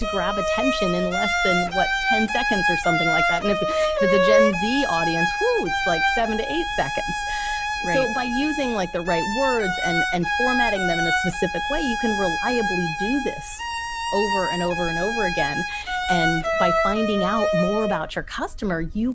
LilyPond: \new Staff \with { instrumentName = "violin" } { \time 4/4 \tempo 4 = 106 dis''2 f''4 g''4 | gis''4 f''4 dis''4 cis''4 | gis''2 g''4 gis''4~ | gis''1 |
a''4 fis''4 gis''4 fis''4 | gis''1 | ais''2 gis''2 | fis''4 e''4 dis''2 | }